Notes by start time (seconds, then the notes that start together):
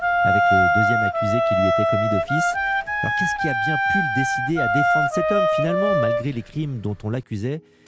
0.00 F5
1.12 E5
2.27 F5
2.53 G5
2.86 G#5
3.37 G5
4.55 F5
5.10 D#5
5.66 D5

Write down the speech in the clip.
avec le deuxième accusé qui lui était commis d'office. Alors qu'est-ce qui a bien pu le décider à défendre cet homme? Finalement, malgré les crimes dont on l'accusait